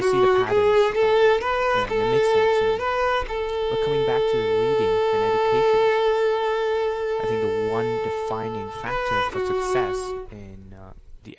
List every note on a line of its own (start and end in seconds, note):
0.00 0.47 F#4
0.48 0.95 G#4
0.95 1.40 A4
1.40 1.87 B4
1.88 2.79 A4
2.79 3.25 B4
3.28 8.86 A4
8.86 9.32 B4
9.33 10.26 F#4